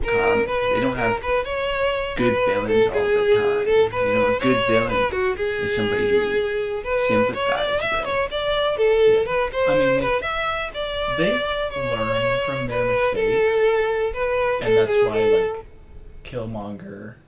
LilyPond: \new Staff \with { instrumentName = "violin" } { \time 4/4 \tempo 4 = 123 ais'4 b'4 ais'8 b'8 cis''4~ | cis''8 b'4 a'8 gis'4. a'8 | b'4 cis''4 b'8 fis'8 gis'4~ | gis'2 b'4 cis''8 d''8 |
e''8 cis''8 d''4 a'4 b'8 c''8~ | c''8 b'8 e''4 d''2 | cis''2 b'4 a'4~ | a'4 b'4 a'8 gis'8 a'4 | }